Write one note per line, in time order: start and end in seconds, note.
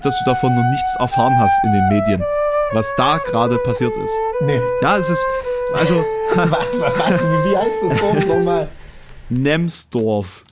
0.00 1.08 F#5
1.10 1.64 G5
1.64 1.89 F#5
1.89 2.16 E5
2.19 2.70 D5
2.70 3.23 C#5
3.23 3.77 B4
3.79 4.32 A4
4.32 4.86 B4
4.88 5.42 C5
5.43 5.95 B4
5.95 6.49 A4
6.52 7.03 B4
7.03 7.57 C5
7.58 8.13 A4
8.13 8.67 G4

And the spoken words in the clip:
dass du davon noch nichts erfahren hast in den Medien, was da gerade passiert ist. Nee. Ja, es ist, also. was, wie heißt das Dorf nochmal? Nemsdorf.